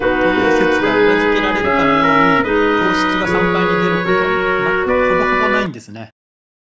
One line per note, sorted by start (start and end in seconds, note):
0.00 0.40 B3
0.00 1.62 D#4
0.00 0.82 F#4
0.00 1.62 B4
0.41 0.81 A#3
0.81 1.62 G#3
0.81 2.03 G#4
1.62 2.43 C#4
1.62 2.43 E5
2.03 2.43 A#4
2.43 2.83 G#3
2.43 3.24 D#4
2.43 4.05 B4
2.43 3.24 D#5
2.83 3.24 F#3
3.24 4.05 F3
3.24 4.03 G#4
3.24 4.86 C#5
4.03 4.85 F#3
4.03 5.65 F#4
4.03 4.87 A#4
4.85 5.66 B3
4.85 5.66 B4
4.85 5.66 D5